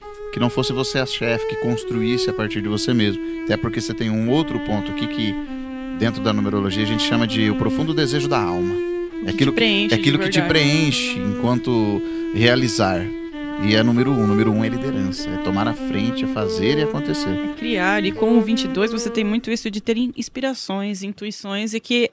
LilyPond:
\new Staff \with { instrumentName = "viola" } { \time 4/4 \tempo 4 = 99 gis'2 a'4 fis'4 | e'2. d'4~ | d'4 c'2 d'4 | c'4 f'2 e'4~ |
e'4 d'4 b4 e'4~ | e'2 d'4 g'4 | c'4 d'4 c'4 a4 | d'4 dis'4 a8 c'8 ais4 | }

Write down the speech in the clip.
que não fosse você a chefe, que construísse a partir de você mesmo. Até porque você tem um outro ponto aqui que dentro da numerologia a gente chama de o profundo desejo da alma. O É que aquilo te preenche É aquilo que te preenche enquanto realizar. E é número um. Número um é liderança. É tomar a frente, é fazer e acontecer. É criar. E com o 22 você tem muito isso de ter in- inspirações, intuições e que